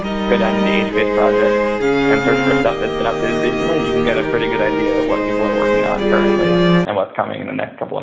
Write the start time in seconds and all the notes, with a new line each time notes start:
0.00 G3 D#4 A#4 D#5
0.91 G#3 G#4 C5
1.79 C#3 C#4 F5
2.21 C4
2.65 D#3 A#3 G4 D#5
4.19 D#4 A#4
5.09 G#3 G#4 C5
5.95 G3 F4 D5
6.42 F3